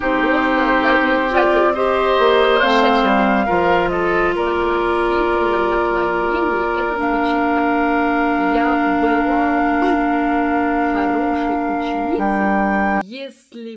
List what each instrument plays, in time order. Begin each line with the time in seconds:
0.00 bassoon C4, clarinet D#4, oboe G4, flute C5
1.30 clarinet F4, flute D5
1.74 clarinet G4, oboe C5, flute D#5
2.18 bassoon A#3
2.60 bassoon A3, clarinet C4, flute F5
3.02 bassoon G3
3.45 bassoon F3, clarinet F4, oboe A#4
3.89 oboe A4, flute D#5
4.35 bassoon A#3, oboe A#4, flute D5
6.95 clarinet D4, flute F5
12.17 bassoon G3, flute G5